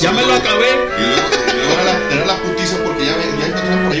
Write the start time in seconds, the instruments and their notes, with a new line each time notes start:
0.00 cello B2 D4, clarinet F#4, trumpet B4
0.18 cello E4, trumpet C#5
0.44 cello B3 F#4, clarinet B4, trumpet D5
0.87 cello A#3 G4, clarinet C#5, trumpet E5
1.29 cello B3 F#4, clarinet B4, trumpet D5
1.53 cello A3
1.74 cello G#3 F4
2.17 cello A3 E4, clarinet A4, trumpet C#5
3.06 cello G#3
3.50 cello F#3 F#4, trumpet D#5